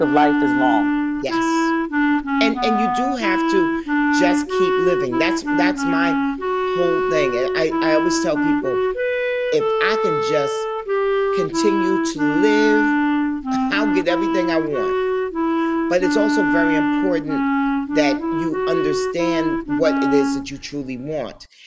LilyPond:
\new Staff \with { instrumentName = "clarinet" } { \time 4/4 \tempo 4 = 94 d'2 e'4 d'8 cis'8 | b4 e'4 d'4 fis'4 | e'8 d'8 cis'4 fis'2 | e'4 d'8 fis'8 b'4 a'4~ |
a'4 g'4 e'4 d'4~ | d'4 c'8 d'8 e'4 fis'4 | e'4 d'2 cis'4 | d'8 e'8 fis'4 e'8. d'16 cis'4 | }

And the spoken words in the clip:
of life is long. Yes. And and you do have to just keep living. That's that's my whole thing. I, I always tell people if I can just continue to live, I'll get everything I want. But it's also very important that you understand what it is that you truly want.